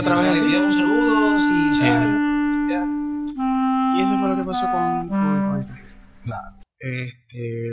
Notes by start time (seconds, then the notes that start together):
0.00 D4
3.35 C4
4.48 B3
5.07 G3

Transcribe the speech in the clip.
o sea, vez así. un saludo y. Y eso fue lo que pasó con, con, con esta gente. Claro. Este,